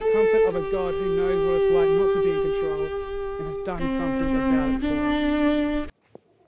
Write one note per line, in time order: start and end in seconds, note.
0.00 0.51 A4
0.51 3.77 G4
3.78 4.81 C4
4.81 5.86 D4